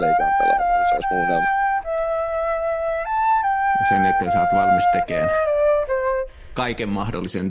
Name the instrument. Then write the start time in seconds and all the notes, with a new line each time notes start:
flute
0.00 F5
0.18 G5
0.58 F5
1.01 G5
1.84 E5
3.05 A5
3.43 G5
4.24 F5
5.08 D#5
5.45 D5
5.87 C5